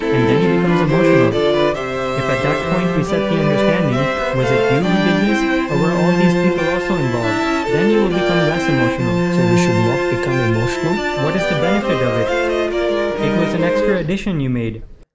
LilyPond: <<
  \new Staff \with { instrumentName = "violin" } { \time 4/4 \tempo 4 = 137 a'4. b'8 c''4 d''4 | e''2. d''4~ | d''4 e''4 f''4 g''4~ | g''4 a''2 g''8 a''8~ |
a''2~ a''8 g''4.~ | g''8 a''2. g''8 | a''2 g''8 f''8 dis''4 | f''8 dis''8 d''4 dis''4 c''4 | }
  \new Staff \with { instrumentName = "violin" } { \time 4/4 e'4 f'4 g'4 a'8 b'8 | c''2. b'4~ | b'4 c''2 d''4 | c''1~ |
c''8 e''4 a'4 d''4 c''8~ | c''1~ | c''4 d''2 c''4~ | c''4 ais'2~ ais'8 gis'8 | }
  \new Staff \with { instrumentName = "viola" } { \time 4/4 c'4. d'8 e'4 f'4 | g'1~ | g'2 a'4 d'4 | e'4 f'2.~ |
f'8 e'4 f'2 e'8~ | e'8 f'2.~ f'8~ | f'2 g'2 | f'2 dis'2 | }
  \new Staff \with { instrumentName = "cello" } { \time 4/4 a8 g8 f4 e4 d4 | c4. d8 e8 f8 g4~ | g4 c'8 b8 a4 g4 | c'4 f2 f'4 |
e'8 d'8 cis'8 d'8 c'8 ais4 c'8~ | c'8 f2 f'4.~ | f'8 e'8 d'8 c'8 b4 c'8 ais8 | a4 ais8 gis8 g4 gis4 | }
>>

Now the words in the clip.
And then he becomes emotional. If at that point we set the understanding, was it you who did this, or were all these people also involved? Then he will become less emotional. So we should not become emotional? What is the benefit of it? It was an extra addition you made.